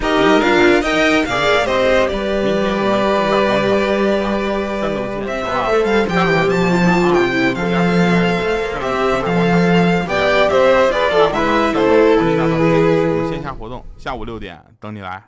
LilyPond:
<<
  \new Staff \with { instrumentName = "violin" } { \time 4/4 \tempo 4 = 143 dis''4 f''4 g''4 f''4 | dis''4 d''2.~ | d''1~ | d''8 e''4. f''8 g''4 a''8~ |
a''4 g''4 f''2~ | f''4 e''4 f''2 | g''4 e''4 d''4 e''4 | c''4 b'2. | }
  \new Staff \with { instrumentName = "violin" } { \time 4/4 ais'2 dis''4 d''4 | c''4 b'2.~ | b'1~ | b'8 c''2.~ c''8~ |
c''1~ | c''1 | d''4 c''4 b'8 a'8 b'4 | a'2 gis'2 | }
  \new Staff \with { instrumentName = "viola" } { \time 4/4 g'4 f'4 ais'4 gis'4 | g'1~ | g'1~ | g'4. a'4 g'4. |
f'16 e'16 f'4 e'8 a'2~ | a'4 g'4 a'2 | g'2 gis'8 a'8 e'4~ | e'1 | }
  \new Staff \with { instrumentName = "cello" } { \time 4/4 dis'4 d'4 dis'4 ais4 | c'4 g2.~ | g1~ | g8 c'8 b8 a8 g8 f8 e8 f8~ |
f4 c4 f2 | a8 ais8 c'4 f2 | b4 c'4 f'4 gis4 | a4 e2. | }
>>